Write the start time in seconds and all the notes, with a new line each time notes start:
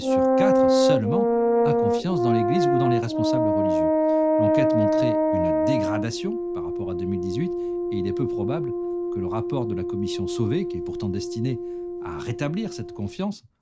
0.00 C4
1.01 A#3
2.06 F4
3.05 D#4
6.08 F4